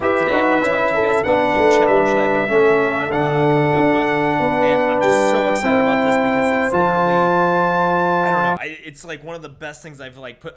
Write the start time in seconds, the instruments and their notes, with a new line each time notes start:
0.00 tuba E4, trombone G4, horn B4, trumpet E5
0.31 tuba D#4, trombone F#4
0.61 tuba C#4, trombone E4
0.94 horn A4
1.23 tuba B3, trombone D4, horn B4, trumpet F#5
1.57 tuba A3
1.87 tuba G3, trumpet E5
2.48 tuba A3, trombone C#4, horn A4
3.10 tuba D3, trombone D4, trumpet F#5
3.76 tuba D4
4.39 tuba B3, horn B4
5.00 tuba G3, trumpet G5
5.62 tuba C4, trombone E4, horn C5
6.71 tuba F3, trombone F4, trumpet A5